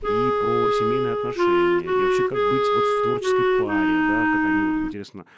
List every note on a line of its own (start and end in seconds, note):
0.02 1.36 G#4
1.36 1.82 F4
1.83 2.29 F#4
2.31 3.20 G#4
3.20 3.65 F#4
3.65 4.91 D#4